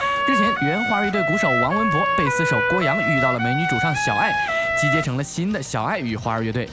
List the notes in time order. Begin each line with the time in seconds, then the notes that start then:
0.00 C#5
0.56 F#5
1.13 E5
1.69 C#5
2.26 B4
2.80 E5
3.38 F#5
3.94 G#5
4.47 E5